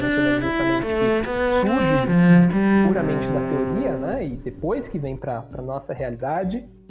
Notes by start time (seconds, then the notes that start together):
0.00 D4
0.41 E4
0.82 A3
1.25 B3
1.66 C4
2.07 F3
2.52 G3
2.93 C3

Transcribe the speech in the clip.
mencionando justamente que surge puramente da teoria, né? E depois que vem para a nossa realidade